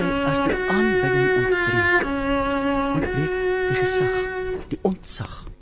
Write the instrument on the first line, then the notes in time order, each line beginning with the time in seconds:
cello
0.00 C#4
0.53 F#4
1.51 F4
2.02 C#4
3.05 F#4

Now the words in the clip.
jy as die aanbidding ontbreek, ontbreek die gesag, die ontsag.